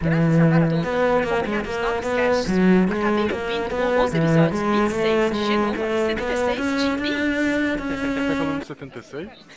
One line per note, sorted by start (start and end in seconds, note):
0.01 0.83 E3
0.83 1.23 B3
1.23 1.44 A#3
1.45 1.64 G#3
1.64 2.02 A#3
2.02 2.44 B3
2.47 2.88 F#3
2.88 3.29 G#3
3.31 3.70 A#3
3.70 4.11 B3
4.12 4.51 E3
4.51 4.90 G#3
4.90 5.31 A3
5.31 5.72 G#3
5.76 6.17 A3
6.18 6.57 B3
6.57 6.98 C#4
6.98 7.78 D4
7.78 8.60 C#4